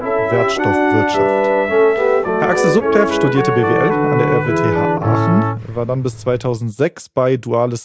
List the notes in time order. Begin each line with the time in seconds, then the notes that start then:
0.00 C#4 E4 A4 E5
0.30 G4
0.54 D4 F#4 F#5
1.13 G3 B4 E5
1.68 A3 C#4 A4
1.95 B3 G4
2.23 F#3 A3 F#4 D5
2.51 G#3 B3
2.78 A3 C#4 E4 C#5
3.07 G#3 B4
3.34 F#3 F#4 A4 C#5
3.62 E3 D5
3.89 D3 B4
4.45 E3 E4 G#4
4.73 D4
5.01 A2 C#4 E4 A4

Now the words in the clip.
Wertstoffwirtschaft. Herr Axel Subklev studierte BWL an der RWTH Aachen, war dann bis 2006 bei Duales